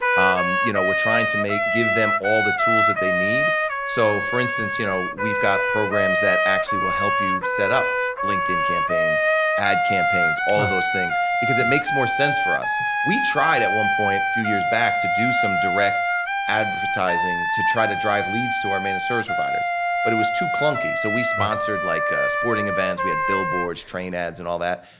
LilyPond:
\new Staff \with { instrumentName = "trumpet" } { \time 4/4 \tempo 4 = 81 b'8 cis''8 dis''4 e''4 fis''8 e''8 | dis''4 cis''2 b'4 | dis''4 cis''4 b'4 cis''4 | dis''4 f''4 fis''4 f''4 |
g''4 gis''4 g''4. f''8~ | f''2 g''4 a''4 | g''2 f''2 | e''4 d''2 c''4 | }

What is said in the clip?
Um, you know, we're trying to make give them all the tools that they need. So, for instance, you know, we've got programs that actually will help you set up LinkedIn campaigns, ad campaigns, all of those things, because it makes more sense for us. We tried at one point a few years back to do some direct advertising to try to drive leads to our managed service providers, but it was too clunky. So we sponsored like uh, sporting events, we had billboards, train ads, and all that.